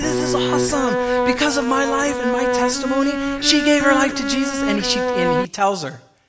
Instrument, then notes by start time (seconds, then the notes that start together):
cello
0.01 B2
0.71 B3
1.36 A#3
2.05 B3
2.72 C#4
3.41 D4
4.11 C#4
4.80 B3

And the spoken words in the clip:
This is awesome. Because of my life and my testimony, she gave her life to Jesus. And he, and he tells her,